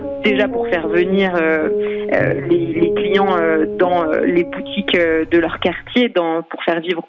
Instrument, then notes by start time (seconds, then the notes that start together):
tuba
0.00 C#4
0.25 C4
0.51 A#3
0.83 G#3
1.06 F#3
1.60 G#3
2.19 C#3
2.75 G#3
3.82 C#4